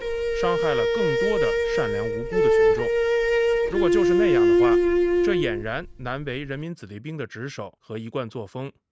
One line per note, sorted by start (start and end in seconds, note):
0.00 2.31 A#4
2.31 2.78 A4
2.78 3.72 A#4
3.73 5.60 F4